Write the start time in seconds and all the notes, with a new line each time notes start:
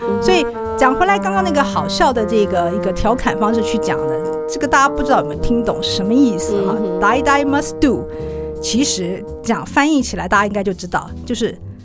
0.00 A#3
0.53 A3
1.06 G3
2.14 F3
3.22 D#3
4.82 D3
5.35 D#3